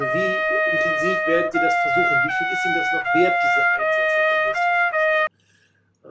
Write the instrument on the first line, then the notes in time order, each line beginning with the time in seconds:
trumpet
0.00 D#5
1.53 F5
2.28 F#5
3.04 F5
3.78 D#5
4.54 F5
4.92 D#5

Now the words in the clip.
Also wie intensiv werden sie das versuchen? Wie viel ist ihnen das noch wert, diese Einsatz am Ende des Tages? Ja?